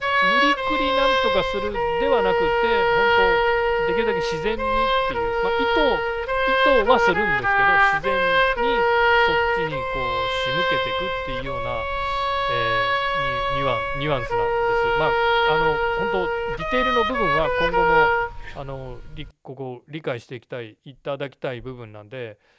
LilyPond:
\new Staff \with { instrumentName = "oboe" } { \time 4/4 \tempo 4 = 105 cis''4 c''2 ais'4~ | ais'1 | c''4 ais'2 c''4 | ais'8 gis'8 g'4 c''4 ais'4~ |
ais'4 c''2. | cis''1~ | cis''4 ais'2.~ | ais'4 dis''4 cis''8 b'8 ais'4 | }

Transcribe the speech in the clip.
無理くりなんとかするではなくて本当できるだけ自然にっていうまあ意図意図はするんですけど自然にそっちにこう仕向けていくっていうような、えー、ニュアンニュアンスなんです。まああの本当ディテールの部分は今後もあのここ理解していきたいいただきたい部分なんで、